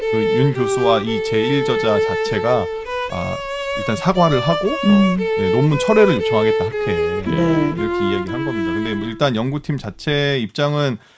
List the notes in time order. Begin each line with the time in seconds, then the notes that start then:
0.00 A4
0.54 G4
1.06 A4
2.84 B4
3.09 C#5
4.14 D5
4.65 C#5
5.17 A4
5.70 B4
6.18 A4
6.71 G#4
7.25 E4
7.76 F4
8.26 E4